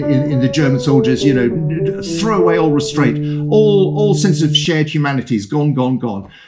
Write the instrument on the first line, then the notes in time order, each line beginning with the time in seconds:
tuba
0.01 D4
0.30 C#4
0.59 B3
0.87 A3
1.19 G3
1.49 F#3
1.77 G3
2.05 E3
2.35 A3
2.91 D3